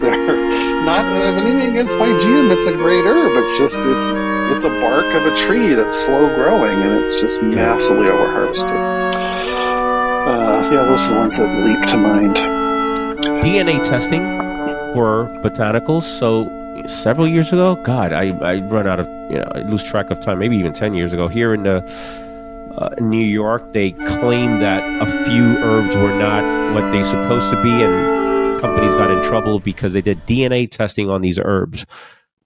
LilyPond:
<<
  \new Staff \with { instrumentName = "oboe" } { \time 4/4 \tempo 4 = 65 ais'2 c''4 cis''4 | dis''8 cis''8 c''4 ais'2~ | ais'16 b'4 cis''4 d''4 e''8.~ | e''16 fis''4 e''4 fis''4.~ fis''16~ |
fis''16 e''2.~ e''8.~ | e''1~ | e''2 fis''2~ | fis''4 e''2 d''4 | }
  \new Staff \with { instrumentName = "viola" } { \time 4/4 f'4 ais'4 a'4 ais'4~ | ais'4 gis'2~ gis'16 fis'8.~ | fis'2.~ fis'16 a'8.~ | a'1~ |
a'1~ | a'1~ | a'1 | b'2 a'8 g'8 fis'4 | }
  \new Staff \with { instrumentName = "clarinet" } { \time 4/4 cis'2 f'2 | dis'1~ | dis'4~ dis'16 ais4 b4 cis'8.~ | cis'16 d'4 cis'4 d'4.~ d'16~ |
d'16 cis'2.~ cis'8.~ | cis'1~ | cis'2 d'2~ | d'2 cis'4 a4 | }
  \new Staff \with { instrumentName = "bassoon" } { \time 4/4 ais4 fis4 f4 ais4 | g4 gis4 dis2~ | dis16 e4 fis4 b4 a8 g16~ | g16 fis8 g8 a4 d8 e8 fis8 d16~ |
d16 a2.~ a8.~ | a1~ | a2 d'4 cis'4 | b8 a8 g4 a4 d4 | }
>>